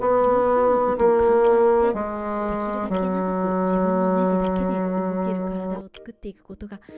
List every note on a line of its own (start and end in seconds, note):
0.00 0.97 B3
0.98 1.94 A#3
1.94 2.89 G#3
2.89 5.79 F#3